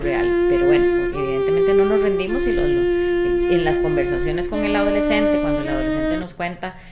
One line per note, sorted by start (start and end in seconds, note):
0.02 1.13 F4
1.13 2.26 G4
2.26 4.52 F4
4.52 5.64 D4
5.64 6.21 D#4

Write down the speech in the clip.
real, pero bueno, evidentemente no nos rendimos y lo, en las conversaciones con el adolescente, cuando el adolescente nos cuenta